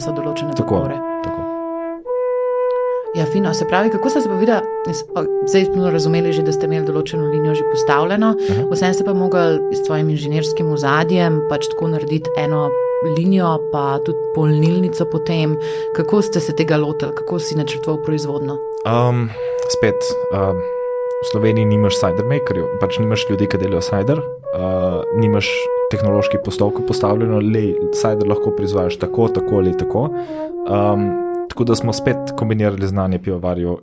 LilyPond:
\new Staff \with { instrumentName = "horn" } { \time 4/4 \tempo 4 = 59 e'2 b'4 a'4~ | a'4 g'2 a'4 | g'2 a'2 | b'4 a'2.~ |
a'2. b'4~ | b'1 | cis''8 ais'8 b'8 cis''8 fis'4 gis'4~ | gis'8 fis'4 f'16 dis'16 f'4 cis'4 | }